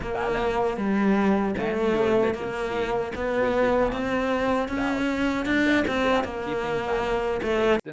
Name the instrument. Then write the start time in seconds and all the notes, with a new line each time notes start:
cello
0.01 A#3
0.77 G3
1.58 A3
2.34 A#3
3.15 B3
3.92 C4
4.68 C#4
5.45 D4
5.87 C4
6.24 A#3
7.42 A3